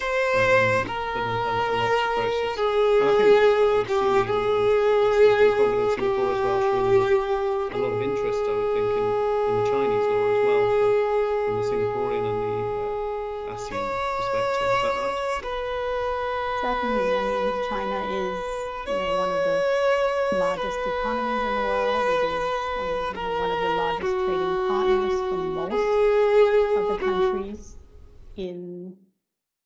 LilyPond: \new Staff \with { instrumentName = "violin" } { \time 4/4 \tempo 4 = 70 c''4 ais'2 gis'4~ | gis'8 g'8 gis'2 g'4~ | g'4 gis'2.~ | gis'1 |
cis''2 b'2~ | b'2 cis''2 | b'2. ais'4 | fis'2 gis'4. fis'8 | }